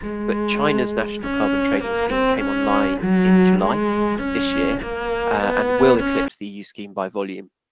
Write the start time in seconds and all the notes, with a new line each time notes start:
0.02 G#3
1.22 C#4
1.80 A#3
2.10 C4
2.38 C#4
3.02 F#3
3.59 G#3
4.18 C#4
4.82 A#3
5.40 B3
5.99 C#4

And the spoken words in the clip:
But China's national carbon trading scheme came online in July this year uh, and will eclipse the EU scheme by volume.